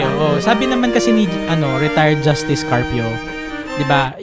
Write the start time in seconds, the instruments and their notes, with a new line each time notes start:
0.00 cello G3, viola A#3, violin G4 D#5
0.22 cello F3, violin G#4
0.41 cello G3, viola G4, violin A#4
0.61 cello A3, violin C5
0.82 cello A#3, viola F4, violin A#4 D5
1.03 cello G#3
1.25 cello G3, viola D#4, violin D#5
1.47 cello D#3
1.63 cello A#3, violin F5
1.85 viola D4
2.04 cello D#3, viola D#4, violin G5
3.32 cello D#4
3.49 cello D4
3.65 cello C4, violin C5 A5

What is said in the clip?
diba? Oo. Sabi naman kasi ni ano, retired Justice Carpio, 'di ba?